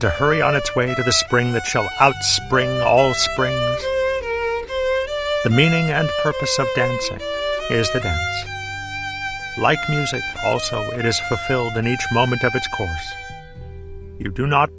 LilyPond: \new Staff \with { instrumentName = "violin" } { \time 4/4 \tempo 4 = 142 d''2 e''4 fis''4~ | fis''2 d''4 e''4 | d''4 c''4 ais'4 c''4 | d''4 f''4 d''4 c''4~ |
c''4 d''4 dis''4 f''4 | g''2. f''4 | g''8 f''8 dis''4 f''2 | g''1 | }